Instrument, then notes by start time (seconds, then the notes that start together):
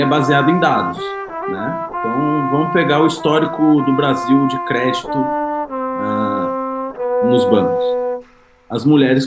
trombone
0.00 F4
0.96 G4
1.28 E4
1.42 G4
1.57 E4
1.92 F4
3.16 E4
3.77 F4
5.06 D4
5.68 C4
6.95 B3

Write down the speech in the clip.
é baseado em dados, né? Então, vamos pegar o histórico do Brasil de crédito uh, nos bancos. As mulheres,